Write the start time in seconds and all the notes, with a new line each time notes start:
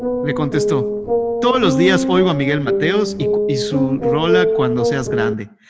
0.00 B3
0.51 G#3
1.07 A#3
1.60 C4
2.13 C#4
2.65 G3
3.19 G#3
3.71 C4
4.01 A#3
4.25 A3
4.78 A#3
5.05 G#3